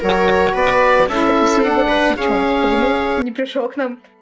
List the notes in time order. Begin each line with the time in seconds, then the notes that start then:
0.00 F#3 F#4 A#4 C#5
0.52 B3 B4 D5
1.07 C#4 E4 A4 E5
1.62 D4 F#5
1.87 B4
2.16 C#4 G#4 C#5 F5